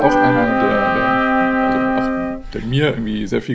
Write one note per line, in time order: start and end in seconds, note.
0.00 0.47 B3
0.00 0.45 D4
0.00 2.40 G4
0.00 0.33 G5
0.34 0.45 F5
0.45 2.42 C4
0.45 2.43 C4
0.45 2.41 D#5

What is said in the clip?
auch einer, der, der, also auch der mir irgendwie sehr viel